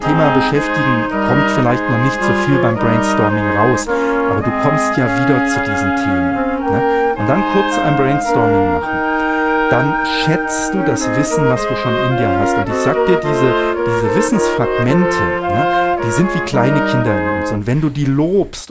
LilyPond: <<
  \new Staff \with { instrumentName = "flute" } { \time 4/4 \tempo 4 = 109 gis'4 c''4 dis''4 c''4~ | c''8 cis''8 dis''4 c''4 cis''4 | dis''4 f''2. | g''4 gis''4 f''2 |
g''1 | dis''2 f''4 dis''4~ | dis''4 cis''8 c''8 cis''8 dis''8 c''4 | f''4 cis''4 dis''4 c''4 | }
  \new Staff \with { instrumentName = "oboe" } { \time 4/4 dis'4 gis'4 ais'4 gis'4~ | gis'4 ais'4 gis'4 f'4 | gis'1 | ais'4 c''2 ais'4~ |
ais'1 | gis'8 ais'8 c''4. ais'8 a'8 ais'8 | c''4 ais'8 a'8 ais'8 c''8 a'4 | c''4 ais'8 gis'8 ais'4 gis'4 | }
  \new Staff \with { instrumentName = "clarinet" } { \time 4/4 c'4 dis'2. | f'4 dis'2 cis'4 | c'4 cis'2.~ | cis'4 dis'2 d'4 |
dis'1~ | dis'4 gis'8 fis'8 f'4 fis'4 | f'4. dis'8 f'8 fis'8 f'4~ | f'2 dis'2 | }
  \new Staff \with { instrumentName = "bassoon" } { \time 4/4 gis,4 gis4 g4 gis4 | g8 f8 g4 gis4 ais4 | gis4 cis'4 cis4 cis'8 c'8 | ais4 gis2 ais4 |
dis2. dis'8 cis'8 | c'8 ais8 gis4 cis'4 c'8 ais8 | a4 ais4 dis4 f4~ | f4 gis4 g4 gis4 | }
>>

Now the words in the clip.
Thema beschäftigen, kommt vielleicht noch nicht so viel beim Brainstorming raus, aber du kommst ja wieder zu diesen Themen. Ne? Und dann kurz ein Brainstorming machen dann schätzt du das Wissen, was du schon in dir hast. Und ich sag dir, diese, diese Wissensfragmente, ne, die sind wie kleine Kinder in uns. Und wenn du die lobst